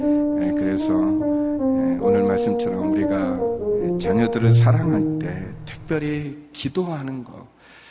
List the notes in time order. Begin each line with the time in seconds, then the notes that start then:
0.00 D4
0.79 D#4
1.19 D4
1.58 C4
2.01 A#3
2.80 D#4
3.01 D4
3.21 C4
3.38 A#3
3.59 G#3
3.80 F3
4.04 A#3
4.40 A#2
4.82 D#3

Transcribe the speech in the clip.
그래서 오늘 말씀처럼 우리가 자녀들을 사랑할 때 특별히 기도하는 것,